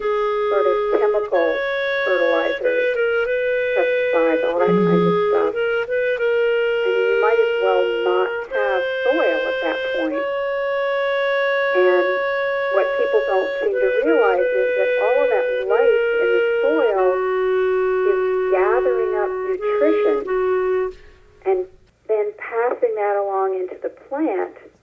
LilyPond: \new Staff \with { instrumentName = "clarinet" } { \time 4/4 \tempo 4 = 92 gis'2 cis''2 | b'8 ais'8 b'2 gis'4~ | gis'8 ais'8 b'8 ais'2~ ais'8~ | ais'4 c''2~ c''8 cis''8~ |
cis''1~ | cis''4 b'8 ais'8 b'2 | ais'2 fis'2~ | fis'2 gis'4 fis'4 | }